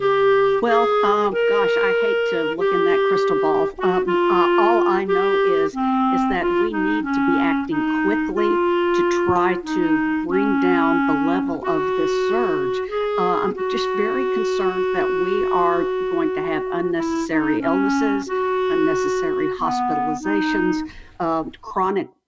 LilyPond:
\new Staff \with { instrumentName = "clarinet" } { \time 4/4 \tempo 4 = 92 g'4 gis'4 ais'2 | g'4.~ g'16 fis'8 f'4. g'16~ | g'8. c'4 f'8 dis'8 cis'4 dis'16~ | dis'8. f'2 dis'4 cis'16~ |
cis'4.~ cis'16 fis'2 gis'16~ | gis'8. fis'2.~ fis'16~ | fis'2 e'8 dis'8 cis'4 | fis'2 b4 dis'4 | }